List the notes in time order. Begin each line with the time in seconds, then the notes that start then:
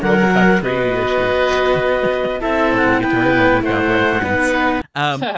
0.00 F#3 A#4 F#5
0.60 B3 F#4 B4 D#5
2.40 C4 E4 A4 E5
2.76 F#5
3.00 B3 B4 G5
3.61 A3 C5 F#5
4.22 B3 D#4 B4